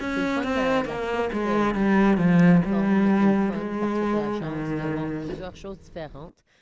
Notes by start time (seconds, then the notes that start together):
0.00 C#4
0.43 C4
0.85 A#3
1.32 G#3
1.74 G3
2.17 F3
2.65 G3
3.54 G#3
4.40 D#3